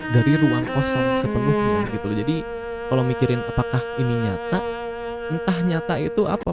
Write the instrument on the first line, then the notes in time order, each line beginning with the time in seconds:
cello
0.00 D#4
0.67 C4
1.24 G#3
1.88 A#3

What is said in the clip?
dari ruang kosong sepenuhnya gitu loh. Jadi kalau mikirin apakah ini nyata entah nyata itu apa